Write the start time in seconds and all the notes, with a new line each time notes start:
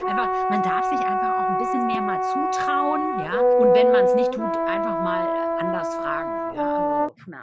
0.00 F#4
3.28 B3
4.36 E4
6.55 D4